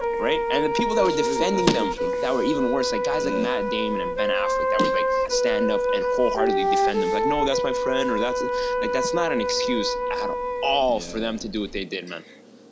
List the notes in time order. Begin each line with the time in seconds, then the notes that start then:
0.00 A#4
1.96 B4
4.16 C5
5.28 B4
6.35 G4
6.92 A4
7.49 B4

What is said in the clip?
Right? And the people that were That's very- defending that's them very that were even worse, like guys like Yeah. Matt Damon and Ben Affleck that would like stand up and wholeheartedly defend them. Like, no, that's my friend, or that's like that's not an excuse at all for them to do what they did, man.